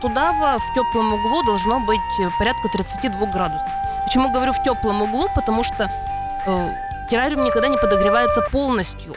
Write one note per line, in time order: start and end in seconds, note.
0.00 0.56 G#5
0.56 2.83 A#5
2.83 7.34 G5
7.34 8.48 D5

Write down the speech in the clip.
туда в теплом углу должно быть э, порядка 32 градусов. Почему говорю в теплом углу? Потому что э, террариум никогда не подогревается полностью.